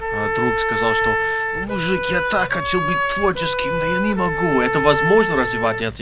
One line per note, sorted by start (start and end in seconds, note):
0.00 1.67 A4
1.69 2.49 B4
2.49 3.33 C#5
3.34 4.16 B4
4.16 5.82 A4